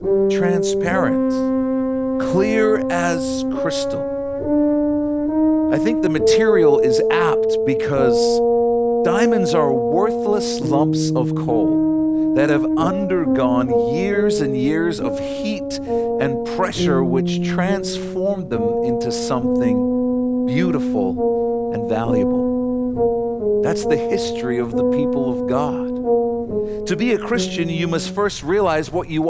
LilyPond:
\new Staff \with { instrumentName = "tuba" } { \time 4/4 \tempo 4 = 68 g4 c'2. | cis'4 d'4 dis'4 a4~ | a4 ais2. | dis4 dis'4. cis'8 c'8 ais8 |
gis4 cis'4 ais4 f4 | fis4 ais4 b2 | ais4 b4 ais8 gis8 ais4 | b4. ais8 gis4 fis4 | }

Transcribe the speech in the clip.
transparent, clear as crystal. I think the material is apt because Diamonds are worthless lumps of coal that have undergone years and years of heat and pressure, which transformed them into something beautiful and valuable. That's the history of the people of God. To be a Christian, you must first realize what you